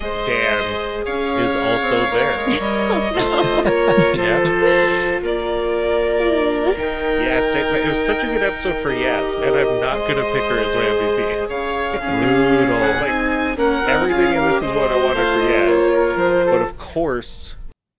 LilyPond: <<
  \new Staff \with { instrumentName = "violin" } { \time 4/4 \tempo 4 = 115 dis''2 f''2~ | f''4 dis''4~ dis''16 f''16 dis''8 cis''4 | c''2 d''2~ | d''4 g''2.~ |
g''4 dis''2.~ | dis''2 f''2~ | f''8 fis''8 gis''4 fis''4 f''4 | dis''4 f''8 dis''8 cis''4 c''4 | }
  \new Staff \with { instrumentName = "oboe" } { \time 4/4 c''2 cis''2~ | cis''2 c''4 ais'4 | a'2 ais'2~ | ais'1~ |
ais'2. c''4~ | c''2 cis''4 gis'4~ | gis'2 ais'4 gis'8 ais'8 | c''2~ c''8 ais'4 a'8 | }
  \new Staff \with { instrumentName = "viola" } { \time 4/4 gis'1 | ais'2 f'2~ | f'1~ | f'4 dis'2.~ |
dis'4 g'2 gis'4~ | gis'2. cis'4~ | cis'4 dis'4 cis'8 dis'8 f'8 g'8 | gis'8 fis'8 f'2. | }
  \new Staff \with { instrumentName = "bassoon" } { \time 4/4 gis2 cis'4. c'8 | ais8 gis8 g4 a4 ais4 | f2 ais2~ | ais4 dis2.~ |
dis4 dis'4 dis4 gis4~ | gis2 cis4 cis'4~ | cis'4 c'4 ais8 c'8 cis'4 | gis4 a4 ais4 f4 | }
>>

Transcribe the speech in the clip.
dan is also there Oh no. Yeah. Uh, yeah say, it was such a good episode for yaz and i'm not gonna pick her as my mvp Brutal. but like everything in this is what I wanted for Yaz, but of course